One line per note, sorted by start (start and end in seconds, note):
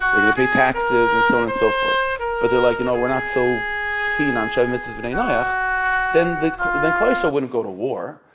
0.00 0.35 F#4
0.35 0.72 G#4
0.74 1.47 A#4
1.47 2.19 C5
2.19 2.92 A#4
2.92 5.11 G#4
5.11 6.57 F#4
6.57 7.30 F4